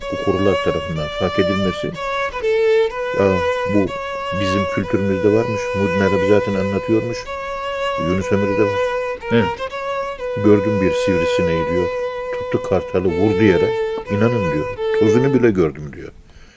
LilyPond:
\new Staff \with { instrumentName = "violin" } { \time 4/4 \tempo 4 = 124 cis''2 d''2 | cis''8. b'16 a'4 b'2 | cis''2 b'2~ | b'2. cis''4~ |
cis''4 b'2 ais'8. c''16 | cis''4 b'2.~ | b'2. a'4~ | a'4 b'4. a'4. | }